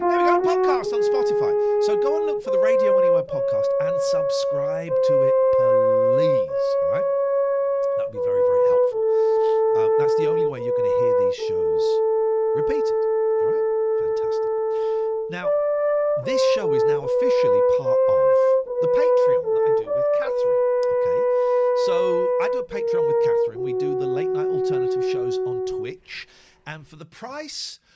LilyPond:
\new Staff \with { instrumentName = "horn" } { \time 4/4 \tempo 4 = 74 f'8 fis'8 gis'2 c''4 | cis''2 c''2 | cis''2 b'4 a'4~ | a'4 b'4 a'2~ |
a'2. d''4 | c''8 a'8 b'4 c''4 b'4 | a'8 d''8 b'2. | ais'4 fis'2. | }